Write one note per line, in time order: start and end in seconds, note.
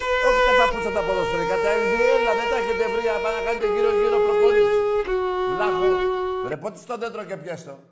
0.00 0.71 B4
0.71 3.60 A#4
3.60 5.05 G#4
5.06 6.51 F#4